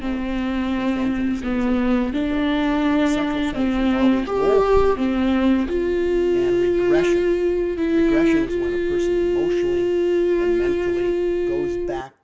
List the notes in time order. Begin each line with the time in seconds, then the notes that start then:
0.00 C4
1.43 B3
2.13 D4
3.54 C4
4.26 G4
4.96 C4
5.68 F4
7.77 E4
8.48 F4